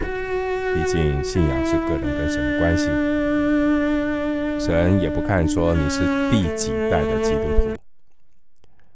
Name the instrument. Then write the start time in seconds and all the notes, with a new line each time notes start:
cello
0.02 F#4
1.35 E4
2.03 D4
5.74 C#4
6.42 A3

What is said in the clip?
毕竟信仰是个人跟神的关系。神也不看说你是第几代的基督徒，